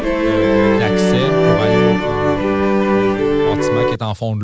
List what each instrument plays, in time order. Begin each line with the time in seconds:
0.00 cello A3, viola E4, violin A4 C5
0.43 cello G3
0.81 cello F#3, viola D4, violin D5
1.19 cello E3, violin G4
1.58 cello F#3, violin A4
1.99 cello D3, violin F#4
2.36 cello G3, violin G4 B4
3.17 cello D3, violin A4
3.57 violin F#4 B4